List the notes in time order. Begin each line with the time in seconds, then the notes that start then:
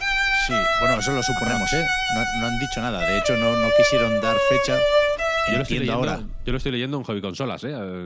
0.00 G5
0.50 E5
0.98 F#5
2.99 E5
3.23 D5
4.22 C#5
4.67 D5
5.18 E5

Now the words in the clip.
Sí, bueno, eso lo suponemos. ¿eh? No, no han dicho nada. De hecho, no, no quisieron dar fecha. Yo lo, estoy leyendo, ahora. yo lo estoy leyendo en hobby consolas, ¿eh?